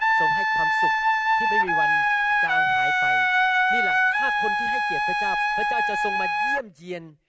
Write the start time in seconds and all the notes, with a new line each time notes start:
0.00 A5
1.67 G#5
2.48 F#5
4.12 G#5